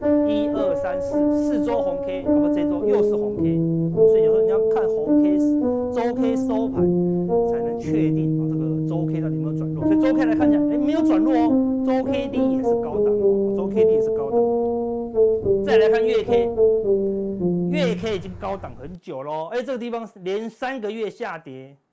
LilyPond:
\new Staff \with { instrumentName = "tuba" } { \time 4/4 \tempo 4 = 107 d'4 cis'4 d'4 cis'4 | d'4 gis4 e4 a4~ | a4 d'4 b4 c'4 | f4 ais4 dis2~ |
dis4. dis'4 d'4 dis'8~ | dis'8 c'4 cis'8 c'8 ais8 gis8 g8~ | g8 a4 ais4. a8 g8 | a4 ais8 a8 g4 f4 | }